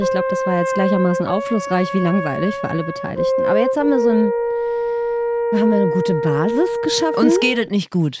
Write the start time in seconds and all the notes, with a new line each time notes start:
0.00 C5
1.25 C#5
3.15 C5
3.80 A#4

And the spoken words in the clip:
Ich glaube, das war jetzt gleichermaßen aufschlussreich wie langweilig für alle Beteiligten. Aber jetzt haben wir so ein, haben wir eine gute Basis geschaffen. uns geht es nicht gut.